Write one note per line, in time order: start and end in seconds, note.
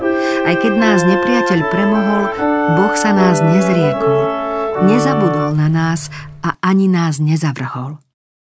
0.00 0.79 E4
0.00 0.78 G4
0.00 1.58 C5
0.00 0.79 G5
0.78 1.57 F4
0.78 1.93 A5
1.57 2.36 C#4
1.57 2.36 E4
1.57 3.15 A4
1.93 2.33 G5
2.36 3.15 D4
2.36 3.57 D4
2.36 3.15 F#5
3.15 3.94 G3
3.15 3.94 B4
3.15 4.74 E5
3.57 3.77 C#4
3.79 3.91 B3
3.91 4.70 C#4
3.91 5.54 A4
3.97 4.76 A3
4.74 5.55 D3
4.74 5.53 F#4
4.74 5.53 D5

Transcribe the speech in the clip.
Aj keď nás nepriateľ premohol, Boh sa nás nezriekol, nezabudol na nás a ani nás nezavrhol.